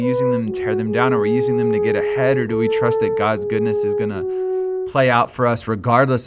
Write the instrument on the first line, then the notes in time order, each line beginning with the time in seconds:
horn
0.00 B4
0.46 F#4
0.84 G#4
2.47 A4
3.31 G#4
4.11 F#4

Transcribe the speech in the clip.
using them to tear them down? Are we using them to get ahead, or do we trust that God's goodness is going to play out for us, regardless